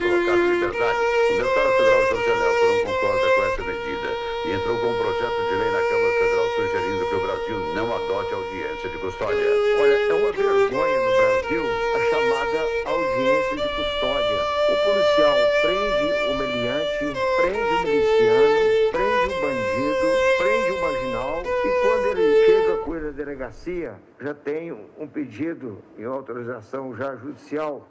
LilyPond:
\new Staff \with { instrumentName = "violin" } { \time 4/4 \tempo 4 = 84 f'4 ais'4 c''4 ais'4 | c''4 ais'2.~ | ais'1~ | ais'4 gis'4. g'8 c''4 |
ais'2 c''4 d''4~ | d''1 | c''8 ais'8 a'4. b'8 c''4~ | c''2 b'4 a'4 | }